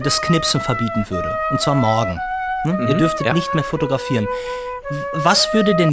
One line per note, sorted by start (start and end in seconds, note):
0.00 0.53 D#5
0.53 1.06 E5
1.11 1.60 D#5
1.60 2.14 E5
2.15 2.68 F#5
2.69 3.19 D#5
3.19 3.72 C#5
3.75 4.82 B4
4.82 5.36 C#5
5.36 5.89 D#5